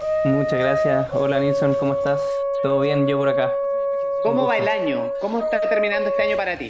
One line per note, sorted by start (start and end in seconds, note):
0.00 1.07 D#5
1.09 5.38 C#5
5.38 5.92 D#5
5.92 6.42 C#5